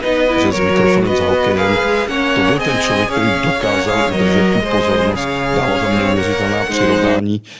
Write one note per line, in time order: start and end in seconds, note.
0.00 0.54 B3
0.00 0.27 D#4
0.00 0.51 B4
0.00 0.50 D#5
0.28 0.54 E4
0.50 1.05 F#3
0.50 1.57 F#4
0.50 1.02 A#4
0.50 1.01 C#5
1.05 1.56 B3
1.05 2.08 B4
1.05 1.56 D#5
1.56 1.82 A#3
1.56 2.07 G#4
1.56 2.07 F5
1.83 2.06 G#3
2.06 2.58 A#3
2.06 2.55 C#4
2.06 2.59 C#5
2.06 2.59 F#5
2.55 3.08 C4
2.55 3.57 G#4
2.55 3.07 D#5
2.55 3.10 G#5
3.07 3.60 C#4
3.07 4.61 C#5
3.07 3.63 F5
3.61 3.88 A#3
3.61 3.85 C#4
3.61 3.87 F#5
3.85 4.10 G#3
3.85 4.11 G#4
3.85 4.10 F5
4.10 4.60 F#3
4.10 4.63 A#4
4.10 5.13 D#5
4.60 5.11 G#3
4.60 5.14 C5
4.67 6.17 G#4
5.13 5.64 C#3
5.13 6.69 C#5
5.13 6.16 F5
5.65 5.90 C#4
5.93 6.16 C4
6.16 6.67 A#3
6.16 6.68 A#4
6.16 7.18 F#5
6.67 7.19 G#3
6.67 7.20 D#4
6.67 7.20 C5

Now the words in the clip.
protože s mikrofonem za hokejem to byl ten člověk, který dokázal udržet tu pozornost, dával tam neuvěřitelná přirovnání.